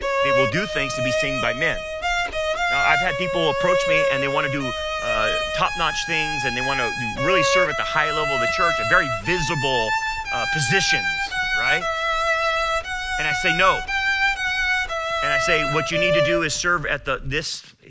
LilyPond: \new Staff \with { instrumentName = "violin" } { \time 4/4 \tempo 4 = 117 cis''4 dis''2. | f''8 dis''8 f''4 cis''2~ | cis''4 dis''2 gis''4~ | gis''2 cis''4 e''4~ |
e''2 a''2 | g''2 fis''4 e''4~ | e''4 fis''2 g''4 | fis''4 e''2 d''4 | }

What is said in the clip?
They will do things to be seen by men. Now, I've had people approach me and they want to do uh, top notch things and they want to really serve at the high level of the church, at very visible uh, positions, right? And I say, no. And I say, what you need to do is serve at the, this